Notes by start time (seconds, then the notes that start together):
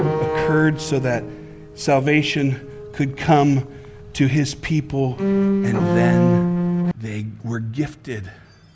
0.00 D#3
1.14 G#3
5.17 G3
5.77 F3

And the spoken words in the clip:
occurred so that salvation could come to his people, and then they were gifted.